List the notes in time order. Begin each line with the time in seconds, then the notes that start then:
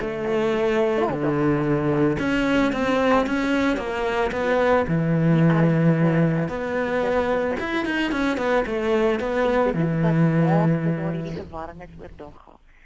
0.00 A3
1.09 D3
2.19 C#4
2.72 C4
3.26 C#4
3.76 A#3
4.31 B3
4.87 E3
6.48 B3
7.59 E4
7.85 D#4
8.11 C#4
8.37 B3
8.66 A3
9.19 B3
9.73 E3